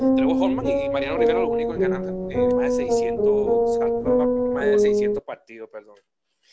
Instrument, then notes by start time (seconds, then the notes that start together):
tuba
0.00 C4
0.63 C#4
1.16 A#3
1.76 F#3
2.34 B3
2.88 A#3
3.17 G#3
3.46 A#3
4.05 B3
4.60 G#3